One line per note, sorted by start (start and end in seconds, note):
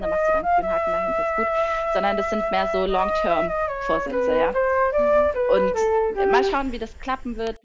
0.00 0.41 D#5
0.42 0.61 F5
0.61 2.87 E5
2.87 3.28 D#5
3.28 3.48 E5
3.48 3.67 D#5
3.67 4.08 C#5
4.11 4.52 B4
4.53 4.92 C5
4.92 5.33 D5
5.34 5.73 B4
5.73 6.14 A4
6.15 6.56 G4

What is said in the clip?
dann machst du deinen grünen Haken dahinter, ist gut, sondern das sind mehr so Long-Term Vorsätze, mhm. ja. Mhm. Und mal schauen, wie das klappen wird,